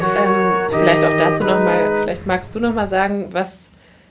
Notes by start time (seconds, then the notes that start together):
0.00 F#3 F#4 A#4 C#5
0.71 D#3 G4 D#5
1.40 G#3 D#4 G#4 B4